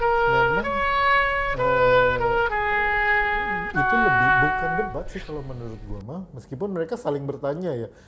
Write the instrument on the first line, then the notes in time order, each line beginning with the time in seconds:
oboe
0.00 A#4
0.63 C#5
1.57 B4
2.19 A#4
2.49 G#4
3.74 F#4